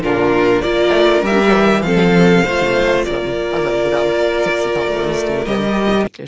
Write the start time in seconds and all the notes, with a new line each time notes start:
0.00 A#2 D4 F4 A#4
0.61 A#3 F4 A#4 D5
0.93 A3
1.22 G3 G4 E5
1.82 F3 C4 A4 F5
2.44 A3 F4 C5
3.04 A#3 A#4 D5
4.86 A3
5.45 G3 G4 D#5